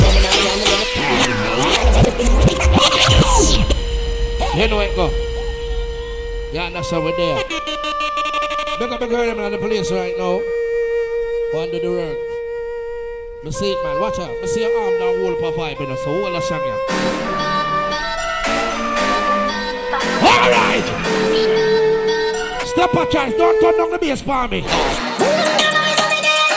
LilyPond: \new Staff \with { instrumentName = "viola" } { \time 4/4 \tempo 4 = 80 b'2. c''4~ | c''4 ais'2.~ | ais'4 c''4 d''2 | ais'1~ |
ais'2 c''4 ais'4~ | ais'4 c''2 d''4 | e''4 d''4 b'2 | a'2 b'4 a'4 | }